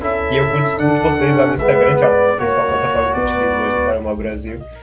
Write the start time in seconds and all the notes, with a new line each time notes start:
0.00 C#4 E4 A4 E5
0.77 D4 F#5
1.19 C#4
1.57 G#3 B3 B4 E5
2.01 D5
2.38 A#3 F#4 C#5
3.13 B3 B4 D5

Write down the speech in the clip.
E eu curto tudo de vocês lá no Instagram, que é a principal plataforma que eu utilizo hoje no Paraná Brasil.